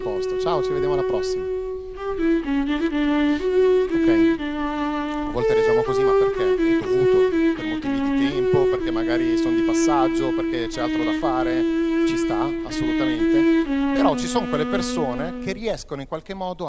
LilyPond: \new Staff \with { instrumentName = "viola" } { \time 4/4 \tempo 4 = 123 fis'1 | g'8 e'8 cis'8 d'16 e'16 d'4 fis'4 | e'4 d'2 a'4 | g'4 fis'8 e'8 fis'4 e'8 dis'8 |
cis'4 fis'4 e'2~ | e'2 dis'4 e'4~ | e'2 dis'4 e'4 | cis'4 b2. | }